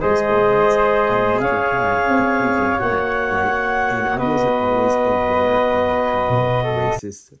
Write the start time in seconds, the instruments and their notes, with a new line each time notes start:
0.00 tuba G#3, trombone G#4, flute C5, clarinet D#5
1.39 tuba C#4, flute C#5, clarinet F5
2.08 tuba C4
2.78 tuba A#3, trombone F#4, clarinet F#5
4.18 tuba B3, flute B4, clarinet D#5
6.28 tuba B2
6.63 flute A4